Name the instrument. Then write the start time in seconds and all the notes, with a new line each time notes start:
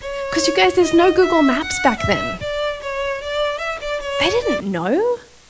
violin
0.01 C#5
0.79 D#5
1.22 E5
1.61 F#5
1.97 E5
2.40 D5
2.81 C#5
3.21 D5
3.58 E5
3.81 D5
4.00 C#5
4.41 D5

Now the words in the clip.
Because you guys, there's no Google Maps back then. They didn't know.